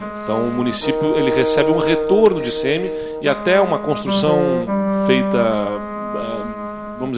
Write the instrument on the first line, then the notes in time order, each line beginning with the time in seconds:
bassoon
0.00 G#3
0.80 D#3
3.24 G#3
4.05 G3
4.24 F3
4.66 G3
5.48 G#3